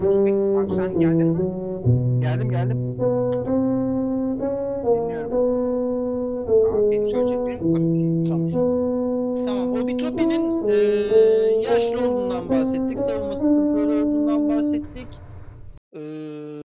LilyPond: \new Staff \with { instrumentName = "tuba" } { \time 4/4 \tempo 4 = 130 g4. fis8 e4 fis4 | b,2~ b,8 b4 c'8~ | c'4. cis'4 ais4 b8~ | b2 a8 gis4 b8~ |
b8 e2 b4.~ | b2 e'4 gis4 | a4~ a16 ais8. b4 c'4 | cis'4 d'2. | }